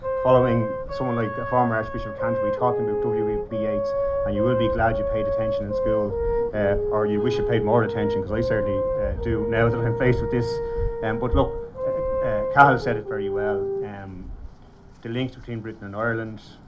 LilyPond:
\new Staff \with { instrumentName = "horn" } { \time 4/4 \tempo 4 = 138 c''2 cis''2~ | cis''4 c''4 gis'2 | cis''2 c''4 cis''4~ | cis''4 c''4 ais'4 gis'4~ |
gis'2 ais'4 c''4~ | c''4 ais'2.~ | ais'2. c''4~ | c''4 ais'8 gis'8 g'2 | }